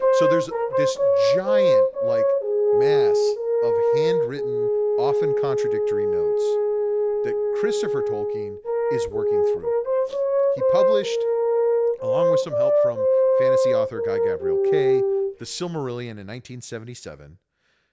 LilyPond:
\new Staff \with { instrumentName = "horn" } { \time 4/4 \tempo 4 = 125 c''4 ais'8 c''8 cis''4 c''4 | cis''4 gis'2 ais'4~ | ais'4 gis'2.~ | gis'1~ |
gis'2 ais'4 gis'4 | ais'8 c''8 cis''4 c''4 ais'4~ | ais'4 c''4 d''4 c''4~ | c''4 ais'4 g'2 | }